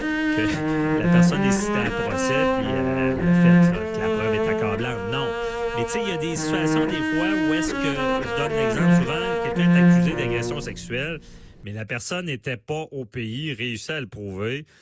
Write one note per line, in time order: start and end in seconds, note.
0.00 0.53 D#4
0.53 1.03 D#3
1.03 1.30 F3
1.34 1.59 G3
1.59 1.86 G#3
1.87 2.11 A#3
2.11 2.63 C4
2.63 3.16 C3
3.21 3.74 F3
3.74 4.79 A3
4.79 6.36 A#3
6.36 6.89 D#3
6.89 7.69 D#4
7.71 7.95 C#4
7.95 8.22 C4
8.23 8.50 A#3
8.50 8.76 A3
8.79 9.02 F3
9.02 9.55 A#3
9.55 10.08 F3
10.10 10.63 A#2